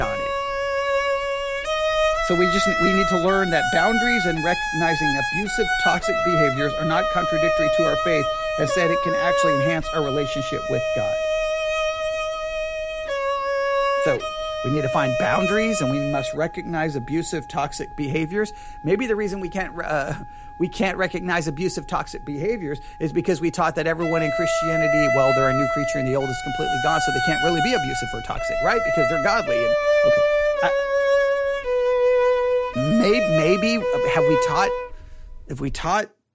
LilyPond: \new Staff \with { instrumentName = "violin" } { \time 4/4 \tempo 4 = 55 cis''4. dis''8 e''4 fis''4 | gis''4 fis''8 e''8 dis''2 | cis''4 dis''2. | cis''4 dis''2 gis''4~ |
gis''1~ | gis''2 e''2 | fis''2 e''4 d''4 | cis''4 b'4 dis''4 b'4 | }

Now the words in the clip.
on it. So we just we need to learn that boundaries and recognizing abusive toxic behaviors are not contradictory to our faith as that it can actually enhance our relationship with God. So we need to find boundaries and we must recognize abusive toxic behaviors. Maybe the reason we can't uh, we can't recognize abusive toxic behaviors is because we taught that everyone in Christianity, well, they're a new creature and the old is completely gone, so they can't really be abusive or toxic, right? Because they're godly and okay. Maybe maybe have we taught if we taught